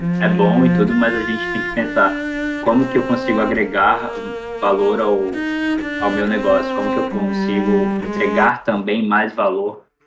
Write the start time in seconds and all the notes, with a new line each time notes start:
0.00 F3
0.88 F4
1.77 D4
2.69 C4
3.55 A#3
5.33 D#4
5.81 D4
6.27 C4
7.11 G3
8.05 G#3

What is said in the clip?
é bom e tudo, mas a gente tem que pensar como que eu consigo agregar valor ao, ao meu negócio, como que eu consigo entregar também mais valor